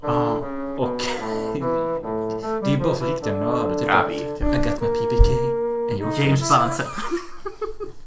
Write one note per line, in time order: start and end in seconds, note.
0.02 0.40 D3
0.40 0.80 C#3
0.80 1.17 B2
1.17 1.57 A2
1.59 1.99 E3
2.02 2.41 A2
2.41 2.61 A3
2.61 2.78 G3
2.78 2.98 F3
2.99 3.19 E3
3.20 4.39 D3
4.39 4.79 D4
4.79 5.98 A#3
5.98 6.38 D#4
6.39 6.79 E4